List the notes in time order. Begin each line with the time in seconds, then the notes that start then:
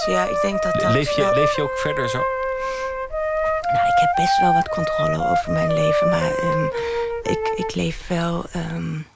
0.00 D#5
0.23 D5
0.50 D#5
1.06 D5
1.53 C5
3.10 D#5
3.62 F5
4.13 G5
4.66 D#5
5.17 F5
5.44 D#5
5.68 D5
6.20 C5
6.71 A#4
7.24 A4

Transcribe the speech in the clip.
Mhm. ja, ik denk dat dat... leef, je, wel- leef je ook verder zo? Nou, ik heb best wel wat controle over mijn leven. Maar ehm, ik, ik leef wel... ehm,